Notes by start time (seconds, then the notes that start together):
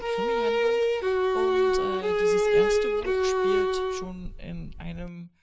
0.00 A#4
1.01 F#4
2.02 G#4
3.05 F#4